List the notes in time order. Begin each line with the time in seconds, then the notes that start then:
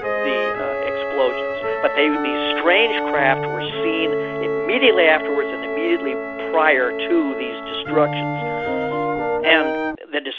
0.00 G#3 G#4 C5 D#5
0.54 C#4 C#5 E5
1.62 A3 A4
2.12 D4 D5 F#5
2.63 D4 A4
3.15 D3
3.67 A3 C#4 E5
7.84 D3 D4 F5
8.37 A#3 A#4
8.64 C4 D#4
8.90 D4 F4
9.17 A#3 D4
9.41 D#4 G5